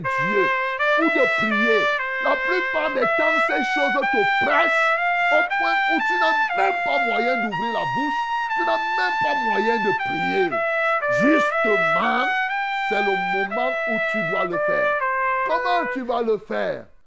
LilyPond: \new Staff \with { instrumentName = "trumpet" } { \time 4/4 \tempo 4 = 120 c''4. d''8 e''4 d''4 | c''2 e''4 fis''4 | g''4 e''4 f''4 g''4 | a''4 f''2 ais''4~ |
ais''4 a''2. | g''4 e''4 d''4 e''4 | fis''4 g''2 e''4~ | e''4 d''4 c''4 b'4 | }